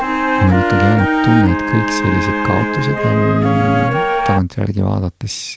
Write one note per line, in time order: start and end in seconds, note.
0.00 0.49 C4
0.00 0.49 D#4
0.00 0.49 C5
0.00 0.50 G#5
0.49 0.99 D4
0.49 0.98 F4
0.49 1.46 A#4
0.49 0.98 F5
0.98 1.46 D#4
0.98 2.93 D#4
0.98 1.47 G5
1.46 3.41 G#3
1.46 3.41 C5
1.46 2.93 G#5
2.93 3.88 G#4
2.93 3.42 D#5
3.42 3.92 C#4
3.42 4.39 C#5
3.42 3.91 F5
3.88 4.39 A#3
3.88 4.37 A#4
3.88 4.39 G5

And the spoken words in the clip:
mul on ikkagi jäänud tunne, et kõik sellised kaotused on tagantjärgi vaadates